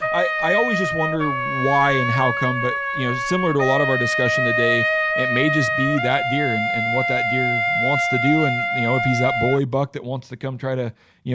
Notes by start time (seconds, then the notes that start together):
0.01 D#5
1.19 C#5
3.58 D#5
5.97 F5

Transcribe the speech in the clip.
I, I always just wonder why and how come, but you know, similar to a lot of our discussion today, it may just be that deer and, and what that deer wants to do. And, you know, if he's that bully buck that wants to come try to, you